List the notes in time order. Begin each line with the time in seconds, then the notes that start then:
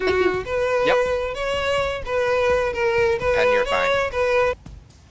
0.00 F#4
0.45 B4
1.34 C#5
2.05 B4
2.73 A#4
3.19 B4
3.65 C#5
4.12 B4